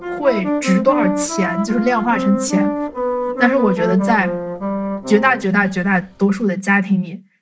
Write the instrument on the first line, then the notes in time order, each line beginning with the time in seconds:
bassoon
0.00 F4
0.22 E4
0.43 D4
0.62 C4
0.86 D4
1.27 E4
1.67 F4
2.09 C4
2.48 D4
2.94 B3
3.35 C4
3.55 B3
3.76 A3
3.97 G3
4.18 F3
4.59 G3
5.01 C3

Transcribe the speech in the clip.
会值多少钱？就是量化成钱。但是我觉得在绝大绝大绝大多数的家庭里，